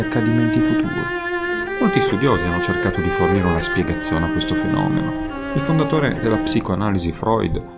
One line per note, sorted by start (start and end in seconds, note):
0.00 0.83 D#4
0.83 1.67 F4
1.67 2.09 G4
2.11 2.94 F4
2.94 3.36 G4
3.38 3.59 G#4
3.60 3.80 F4
3.80 5.29 D#4
5.29 6.15 C#4
6.17 6.59 D#4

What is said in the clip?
accadimenti futuri. Molti studiosi hanno cercato di fornire una spiegazione a questo fenomeno. Il fondatore della psicoanalisi Freud